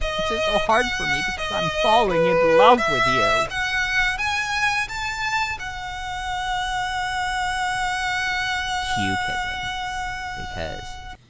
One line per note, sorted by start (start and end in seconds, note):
0.01 0.69 D#5
0.69 1.37 F#5
1.37 2.07 D#5
2.09 2.77 B4
2.77 3.47 E5
3.49 4.18 F#5
4.18 4.87 G#5
4.88 5.58 A5
5.59 11.15 F#5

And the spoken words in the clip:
it's just so hard for me because I'm falling in love with you. Cue kissing. Because